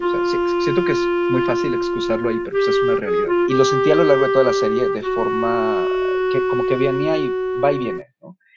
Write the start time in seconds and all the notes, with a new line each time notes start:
0.00 F4
2.50 G4
3.03 G#4
3.27 F4
3.48 G4
5.00 F#4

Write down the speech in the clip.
O sea, siento que es muy fácil excusarlo ahí, pero pues es una realidad. Y lo sentí a lo largo de toda la serie de forma que como que venía y va y viene.